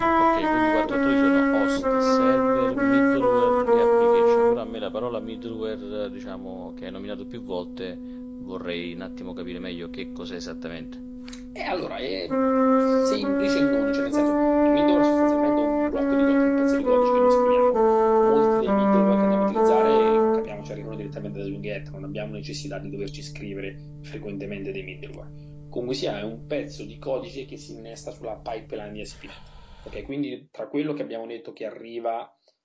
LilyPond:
\new Staff \with { instrumentName = "bassoon" } { \time 4/4 \tempo 4 = 66 e'8 dis'8 cis'4 c'4 cis'8 b8 | ais4 b2.~ | b1~ | b4. c'4 cis'4 d'8~ |
d'4. cis'4 b4 a8~ | a8 g4 a4 d4.~ | d1~ | d1 | }